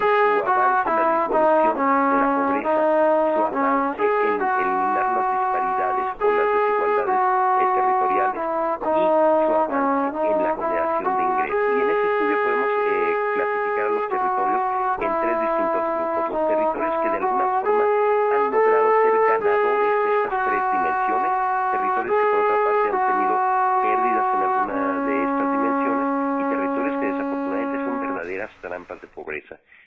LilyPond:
\new Staff \with { instrumentName = "trombone" } { \time 4/4 \tempo 4 = 68 gis'8 fis'8 e'8 dis'8 cis'4 dis'4 | cis'8 gis'8 fis'2 gis'4 | fis'4. e'8 dis'4 cis'8 dis'8 | e'8 fis'8 gis'2. |
fis'4 e'4. dis'8 e'8 fis'8 | gis'4 a'4 gis'4 fis'4~ | fis'4 gis'4 fis'2 | cis'1 | }